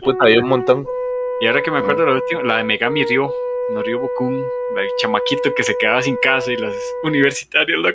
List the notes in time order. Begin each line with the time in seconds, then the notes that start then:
0.02 F#4
0.84 B4
2.82 A#4
3.24 B4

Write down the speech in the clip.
puta, había un montón. Y ahora que me acuerdo la última, la de Megami Ryo, no Ryo Bokun, la del chamaquito que se quedaba sin casa y las universitarias la